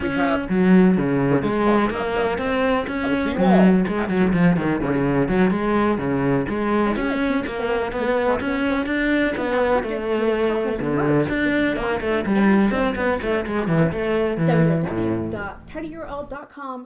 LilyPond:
\new Staff \with { instrumentName = "cello" } { \time 4/4 \tempo 4 = 125 cis'4 fis4 cis4 gis4 | ais4 c'4 cis'4 fis4 | gis8 fis8 f8 dis8 cis4 fis8 gis8~ | gis8 cis4 gis4 cis'4 ais8~ |
ais8 b4 cis'4 d'4 b8~ | b8 a2 d4 d'8~ | d'8 ais8 a8 g4 c'8 b8 a8 | gis8 e8 a4 e4 a,4 | }